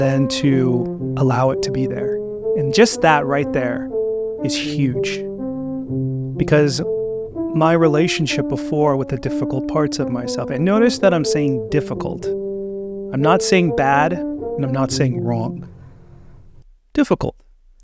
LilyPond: \new Staff \with { instrumentName = "tuba" } { \time 4/4 \tempo 4 = 123 c'4 f4 c4 g4 | gis4 a4 b4 c'4 | a4 d'8 d8 g4 c'4 | c4 f4 a4 e'4 |
f'4 d'4 cis'4 d'4~ | d'8 c'8 b4 c'8 b8 a4 | g8 f8 g2 a4 | ais8 c'8 d'8 ais8 c'8 c8 f4 | }